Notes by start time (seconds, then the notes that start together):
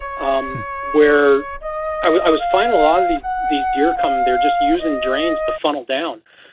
0.00 C#5
1.60 D#5
2.38 F5
3.21 F#5
3.96 F5
4.78 D#5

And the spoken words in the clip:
um, where I, w- I was finding a lot of these these deer come. They're just using drains to funnel down.